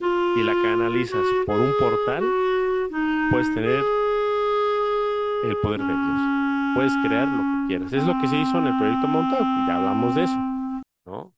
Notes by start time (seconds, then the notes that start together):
0.00 F4
1.08 F#4
1.46 G#4
2.17 F#4
2.89 D#4
3.62 G#4
5.75 C#4
7.93 C4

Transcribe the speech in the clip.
y la canalizas por un portal, puedes tener el poder de Dios. Puedes crear lo que quieras. Es lo que se hizo en el proyecto Montauk, ya hablamos de eso, ¿no?